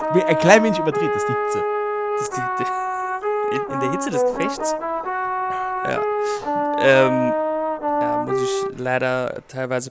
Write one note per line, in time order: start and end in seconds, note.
0.00 0.91 D#4
0.91 2.30 G#4
2.31 3.22 F#4
3.22 3.67 G#4
3.67 4.10 C#4
4.10 4.33 B3
4.34 4.58 C#4
4.59 4.80 D#4
4.80 5.03 E4
5.04 5.94 F#4
5.94 6.40 G#4
6.44 6.90 D4
6.91 7.81 D#4
7.81 8.27 D4
8.27 8.73 G4